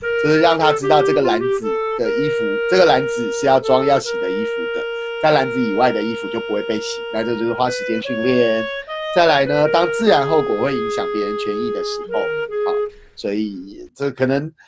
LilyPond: \new Staff \with { instrumentName = "clarinet" } { \time 4/4 \tempo 4 = 149 ais'4. a'8 g'4 f'8 g'8 | a'4 ais'2.~ | ais'4 a'4 ais'2~ | ais'1~ |
ais'2. b'4 | cis''2 dis''4 cis''8 b'8 | ais'4 gis'2.~ | gis'2 ais'4 gis'4 | }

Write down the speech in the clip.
就是让他知道这个篮子的衣服，这个篮子是要装要洗的衣服的，在篮子以外的衣服就不会被洗。那这就是花时间训练。再来呢，当自然后果会影响别人权益的时候，嗯所以这可能